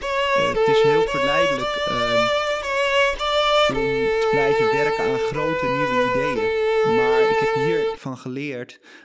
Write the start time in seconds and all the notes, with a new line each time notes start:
0.01 C#5
0.54 A4
1.06 C#5
1.58 D5
2.62 C#5
3.19 D5
3.74 A4
5.34 B4
6.35 A4